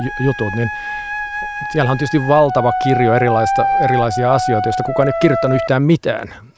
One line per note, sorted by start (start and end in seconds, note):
0.00 2.43 G#5
2.44 3.24 F#5
3.24 4.05 G5
4.06 4.87 F#5
4.87 5.68 E5